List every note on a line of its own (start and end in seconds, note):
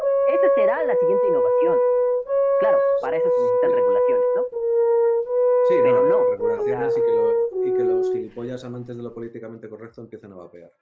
0.00 0.75 C#5
0.76 2.25 B4
2.25 3.00 C#5
3.01 4.51 B4
4.52 5.25 A#4
5.25 6.38 B4
6.39 6.57 A#4
6.57 6.76 G#4
6.77 7.51 A#4
7.51 8.26 F#4